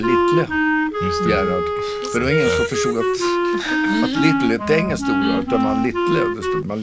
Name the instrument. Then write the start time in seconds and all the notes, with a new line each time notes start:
clarinet
0.01 F4
0.47 D#4
0.90 G#4
2.27 A#4
2.70 G#4
2.97 F#4
3.17 F4
3.64 D#4
4.11 C#4
4.55 G#3
4.98 C#4
5.43 C4
5.92 F4
6.38 F#4